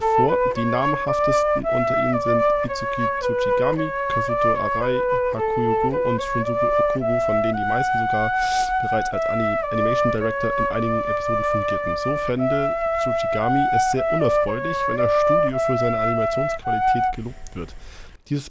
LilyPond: \new Staff \with { instrumentName = "flute" } { \time 4/4 \tempo 4 = 112 a'8 b'8 cis''4 d''4 e''4 | d''4 cis''4 b'4 cis''4 | d''8 cis''8 b'4 a'4 b'8 cis''8 | d''4 e''4 fis''2~ |
fis''4 e''4 d''4 cis''4 | d''2. e''4~ | e''4 fis''4 e''8 d''8 cis''4 | d''4 e''2 fis''4 | }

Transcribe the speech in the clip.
vor. Die namhaftesten unter ihnen sind Itsuki Tsuchigami, Kazuto Arai, Hakuyo Go und Shunsuke Okobu, von denen die meisten sogar bereits als Animation Director in einigen Episoden fungierten. So fände Tsuchigami es sehr unerfreulich, wenn das Studio für seine Animationsqualität gelobt wird. Dieses